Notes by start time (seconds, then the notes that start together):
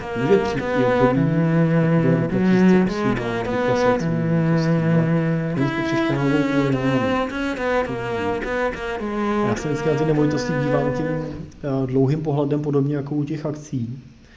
0.00 A#3
0.59 B3
1.15 E3
2.30 F#3
2.88 G#3
3.17 A#3
3.45 B3
3.99 E3
5.58 E4
6.15 C#4
6.72 C4
7.30 C#4
7.57 B3
7.85 A#3
8.43 B3
8.74 A#3
8.99 G#3
9.58 A#3
10.15 B3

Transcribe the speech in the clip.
Může přijít i období, jako byl rok 2008 a vyklesají ceny nemovitostí, ale tohle tu křišťálovou kouli nemáme, že uvidíme. Já se vždycky na ty nemovitosti dívám tím eh, dlouhým pohledem, podobně jako u těch akcí.